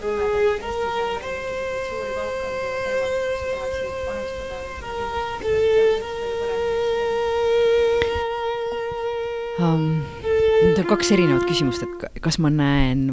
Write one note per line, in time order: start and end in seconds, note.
0.00 0.60 G#4
0.60 1.20 A#4
1.21 4.80 C5
4.80 5.40 A#4
5.42 6.00 A4
6.00 10.20 A#4
10.22 10.82 A4
10.83 12.03 F4